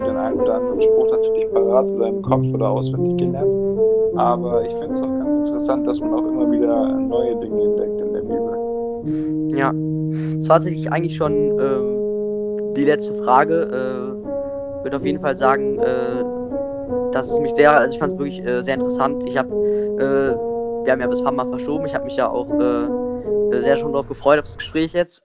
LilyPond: \new Staff \with { instrumentName = "tuba" } { \time 4/4 \tempo 4 = 80 c'8 b8 a4 g4 c4 | f8 g8 a8 f8 ais8 c'8 d'4 | dis'8 d'8 c'8 ais8 gis4 ais4 | dis2. gis4~ |
gis2. cis'4 | fis8 gis8 ais8 b8 cis'8 b8 ais4 | fis4 b4 gis4 ais4 | b4 cis'4 d'8 b8 gis8 ais8 | }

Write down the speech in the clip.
den einen oder anderen Spruch natürlich parat oder im Kopf oder auswendig gelernt. Aber ich finde es auch ganz interessant, dass man auch immer wieder neue Dinge entdeckt in der Bibel. Ja, das war tatsächlich eigentlich schon ähm, die letzte Frage. Äh, würde auf jeden Fall sagen, äh, das ist mich sehr, also ich fand es wirklich äh, sehr interessant. Ich habe, äh, wir haben ja bis Mal verschoben. Ich habe mich ja auch äh, sehr schon darauf gefreut auf das Gespräch jetzt.